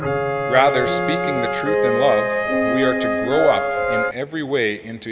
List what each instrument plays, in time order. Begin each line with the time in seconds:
0.00 tuba C#3, trombone G#4, horn C#5, trumpet F5
0.83 tuba F3
1.22 tuba F#3
1.63 tuba G#3, horn C5, trumpet D#5
2.45 tuba C4, horn D#5
3.31 tuba C#4, horn C#5, trumpet F5
3.73 horn C5